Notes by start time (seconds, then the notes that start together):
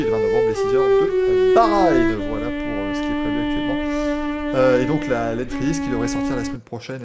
0.00 A4
0.55 G4
1.08 F#4
1.62 E4
2.17 D4
5.49 C#4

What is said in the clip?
Et le 20 novembre, les 6 heures de Bahreïn. Voilà pour euh, ce qui est prévu actuellement. Euh, et donc la l'entry qui devrait sortir la semaine prochaine.